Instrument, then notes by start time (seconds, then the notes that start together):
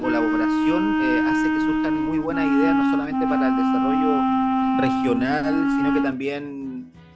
clarinet
0.00 D#4
2.29 C#4
3.09 C4
5.37 C#4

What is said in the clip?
colaboración eh, hace que surjan muy buenas ideas, no solamente para el desarrollo regional, sino que también...